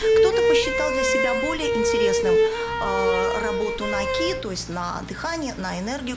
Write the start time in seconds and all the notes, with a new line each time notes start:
0.01 A4
0.31 A#4
0.62 C5
1.60 A#4
2.22 A4
2.51 A#4
3.80 C5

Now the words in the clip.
Кто-то посчитал для себя более интересным э, работу на ки, то есть на дыхание, на энергию.